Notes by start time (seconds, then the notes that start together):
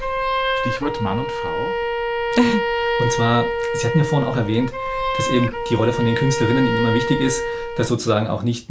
0.00 C5
0.80 A#4
4.72 C5
5.52 A#4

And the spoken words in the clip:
Stichwort Mann und Frau. Und zwar, Sie hatten ja vorhin auch erwähnt, dass eben die Rolle von den Künstlerinnen Ihnen immer wichtig ist, dass sozusagen auch nicht